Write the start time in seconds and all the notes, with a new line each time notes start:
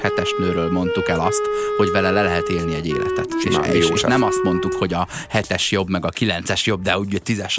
0.00 G#4
0.82 A#4
1.21 G#4
2.87 F#4
3.27 E4
3.43 F#4
3.64 G#4
4.05 F#4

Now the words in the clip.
7-es nőről mondtuk el azt, hogy vele le lehet élni egy életet. És, Simán, és, és József. nem azt mondtuk, hogy a 7-es jobb, meg a 9-es jobb, de úgy a 10-es